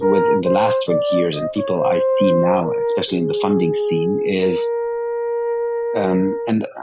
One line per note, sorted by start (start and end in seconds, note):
0.01 0.43 A#4
0.43 0.87 C5
0.87 1.31 D5
1.32 1.54 D#5
1.55 1.77 C#5
1.77 2.63 C5
2.63 3.06 A#4
3.08 4.37 G#4
4.37 6.56 A#4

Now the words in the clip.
with in the last 20 years and people I see now, especially in the funding scene, is um, and